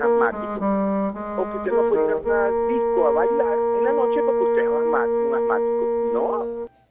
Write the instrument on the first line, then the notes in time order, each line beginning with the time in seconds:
bassoon
0.00 A#3
0.31 G#3
0.59 G3
1.13 G#3
1.69 A#3
1.92 D#3
2.24 A#3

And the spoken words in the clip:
asmático. O que usted no puede ir a una disco a bailar en la noche porque usted es un asmático. No,